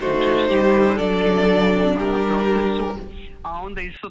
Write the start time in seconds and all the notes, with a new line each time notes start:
0.00 A3 D#4 F#4 C5
0.48 G3 G4
0.95 F#3 D4 A4 D5
1.97 G3 G4 A#4